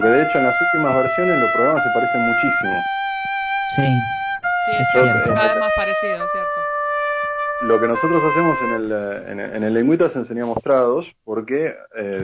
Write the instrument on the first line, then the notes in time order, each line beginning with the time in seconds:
trumpet
0.00 F5
0.85 E5
1.76 F5
2.63 G5
4.42 F5
5.28 D#5
6.19 D5
7.93 C5